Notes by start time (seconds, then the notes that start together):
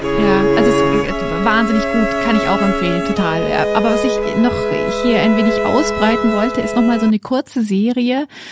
0.00 C#3 E4 G#4 C#5
1.05 C#4 G#4 C#5 E5
3.14 G#3 B4 D#5
4.22 E5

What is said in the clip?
Ja, also es ist wahnsinnig gut, kann ich auch empfehlen, total. Aber was ich noch hier ein wenig ausbreiten wollte, ist nochmal so eine kurze Serie,